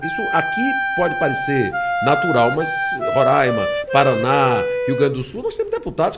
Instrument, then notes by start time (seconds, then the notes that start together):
clarinet
0.00 G5
1.71 F5
2.58 G5
2.99 E5
3.43 D5
3.87 C5
4.27 B4